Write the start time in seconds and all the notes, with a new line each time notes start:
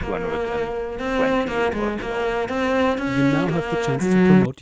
0.02 A#3
0.99 C4
1.47 A#3
1.73 G#3
2.01 A#3
2.49 C4
2.98 C#4
3.49 A#3
3.99 F#3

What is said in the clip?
220 or so. You now have the chance to promote